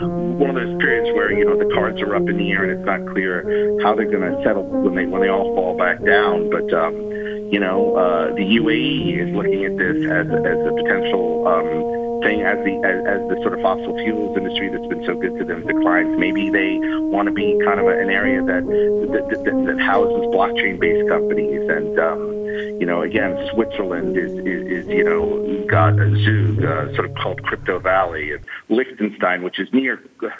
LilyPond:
\new Staff \with { instrumentName = "tuba" } { \time 4/4 \tempo 4 = 70 f4 ais8 gis8 fis8 f8 fis4 | gis4 cis'8 c'8 ais4 gis4~ | gis4 ais4 dis8 f8 g8 dis8 | ais1~ |
ais2~ ais16 dis'4.~ dis'16~ | dis'16 gis8 ais8 c'8 gis8 cis'8 c'8 ais8.~ | ais16 gis2~ gis8. cis'4 | fis4 gis4 gis,4 cis4 | }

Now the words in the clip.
one of those periods where you know the cards are up in the air and it's not clear how they're going to settle when they when they all fall back down. But um, you know uh, the UAE is looking at this as as a potential. Um, thing as the as, as the sort of fossil fuels industry that's been so good to them declines. Maybe they want to be kind of a, an area that that, that, that houses blockchain based companies and. Um, you know, again, Switzerland is, is, is you know, got a Zug, uh, sort of called Crypto Valley, and Liechtenstein, which is near